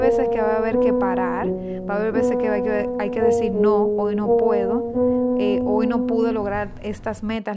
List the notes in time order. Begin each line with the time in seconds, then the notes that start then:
0.00 A#3
0.71 B3
1.41 F#3
2.14 B3
3.19 A#3
3.52 G#3
4.25 A#3
4.93 B3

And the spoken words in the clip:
veces que va a haber que parar, va a haber veces que que, hay que decir no, hoy no puedo, eh, hoy no pude lograr estas metas,